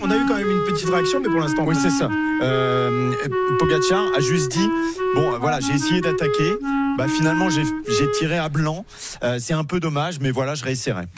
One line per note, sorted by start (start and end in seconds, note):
0.00 0.39 C#4
0.39 0.80 G#4
0.81 1.22 F#4
1.22 1.42 E4
1.42 1.63 D#4
1.65 2.04 C#4
2.04 2.46 D#4
2.46 3.28 G#4
3.28 4.51 F#4
4.51 4.93 E4
4.94 5.36 F#4
5.37 5.57 B3
5.58 5.78 C#4
5.78 5.98 D#4
5.99 6.18 F#4
6.18 6.58 G#4
6.58 6.99 C#4
6.99 7.82 D#4
7.84 8.25 G#4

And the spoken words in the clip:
On a eu quand même une petite réaction, mais pour l'instant, Oui, pas c'est ça. Pogacar a juste dit bon, voilà, j'ai essayé d'attaquer. Bah finalement, j'ai tiré à blanc. Euh, c'est un peu dommage, mais voilà, je réessayerai.